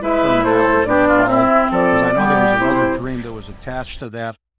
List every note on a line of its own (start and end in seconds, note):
0.00 0.43 G#3
0.00 0.85 E4
0.00 0.44 B4
0.00 0.43 E5
0.43 0.86 A3
0.43 0.87 A4
0.43 0.85 C5
0.85 1.24 B3
0.85 1.27 D4
0.85 1.07 G4
0.85 1.27 D5
1.07 1.29 F4
1.24 1.67 C4
1.24 2.13 C4
1.24 1.71 E4
1.24 1.70 E5
1.71 2.13 F3
1.71 2.13 A4
1.71 2.58 D5
2.14 2.58 G3
2.14 2.56 B3
2.14 3.00 G4
2.56 3.01 C3
2.56 2.98 E4
2.56 3.01 C5